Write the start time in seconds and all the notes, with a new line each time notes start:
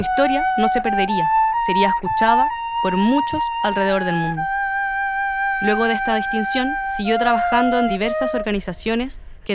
0.00 F#5
0.83 G5
1.07 A5
1.52 A#5
2.04 A5
2.49 A#5
3.87 G#5
4.36 G5
7.04 F5
7.99 D#5